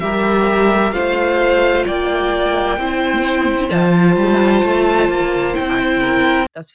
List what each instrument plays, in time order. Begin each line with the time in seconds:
0.00 cello G3, viola G4, violin A#4 E5
0.92 cello A3, viola F4, violin C5 F5
1.85 cello A#3, violin D5 G5
2.77 cello C4, viola E4, violin C5
3.69 cello F3, viola F4, violin A5
4.16 cello G3
4.63 cello A3
5.08 cello A#3
5.53 viola E4, violin G5
5.59 cello C4
6.00 violin A#4